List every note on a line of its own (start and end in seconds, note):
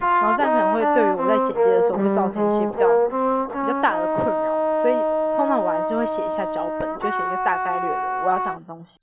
0.00 0.39 F4
0.42 0.79 D#4
0.79 1.17 D4
1.17 1.54 C4
1.54 1.93 A#3
1.95 2.34 G3
2.34 2.73 G#3
2.76 3.10 A#3
3.10 3.49 C4
3.53 3.88 C#4
3.88 7.00 D#4
7.01 8.57 F#4